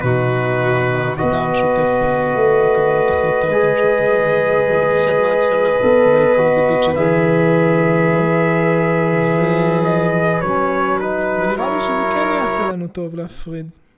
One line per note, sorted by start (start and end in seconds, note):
0.00 1.18 B2
0.00 1.17 D#4
0.00 1.18 F#4
0.00 1.15 B4
1.17 2.34 B3
1.17 3.48 F#4
1.17 11.56 B4
1.17 6.94 D#5
2.34 3.48 A3
3.48 5.79 G#3
3.48 5.81 G#4
5.81 6.95 B3
5.81 6.37 A4
6.37 6.95 F#4
6.95 10.42 E3
6.95 10.43 G#4
6.95 9.83 E5
9.84 10.41 D#5
10.41 12.71 F#3
10.41 11.00 C#4
10.41 10.98 C#5
10.99 11.55 D#4
10.99 11.57 B4
11.55 12.70 E4
11.55 12.71 A#4
11.55 12.71 C#5